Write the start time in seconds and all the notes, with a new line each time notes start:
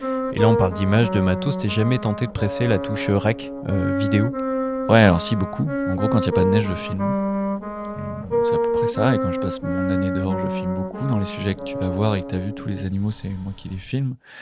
0.00 C4
0.36 A#3
0.69 G#3
1.00 F#3
1.65 G#3
2.36 C#3
3.66 C#4
4.31 C4
5.00 G#3
5.64 C#4
5.97 C4
6.30 A#3
6.62 G#3
6.97 G3
7.59 G#3
8.30 A#3
8.93 C4
9.61 C#4
10.27 F#3
10.92 G#3
11.55 C#3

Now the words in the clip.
Et là, on parle d'image, de matos. T'es jamais tenté de presser la touche rec vidéo? Ouais, alors si, beaucoup. En gros, quand il n'y a pas de neige, je filme. C'est à peu près ça. Et quand je passe mon année dehors, je filme beaucoup. Dans les sujets que tu vas voir et que tu as vu, tous les animaux, c'est moi qui les filme.